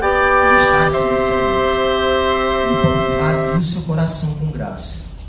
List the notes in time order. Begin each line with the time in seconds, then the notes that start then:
0.00 B3 G4 D5 G5
0.91 C4 C5 E5